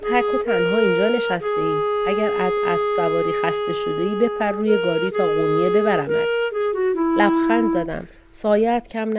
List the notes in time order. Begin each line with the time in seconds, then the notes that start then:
0.00 G#4
0.44 A#4
1.40 G#4
4.65 A#4
5.11 G#4
6.06 A#4
6.52 G#4
6.73 F#4
6.94 E4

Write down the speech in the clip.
تک و تنها اینجا نشسته ای؟ اگر از اسب سواری خسته شده ای بپر روی گاری تا قونیه ببرمت. لبخند زدم. سایت کم